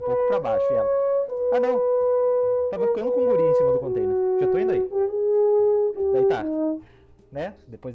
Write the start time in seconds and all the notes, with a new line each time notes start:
0.00 B4
0.42 C#5
1.28 B4
2.76 A#4
3.01 B4
3.83 F#4
4.91 G4
5.08 G#4
5.95 G4
6.38 D#4